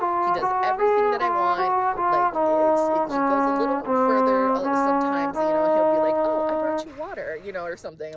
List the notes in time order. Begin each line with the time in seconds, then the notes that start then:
0.00 F4
0.40 F#4
0.78 G#4
1.19 F4
1.57 F#4
1.96 F4
2.33 D#4
3.08 C#4
3.86 C4
4.61 C#4
5.34 D#4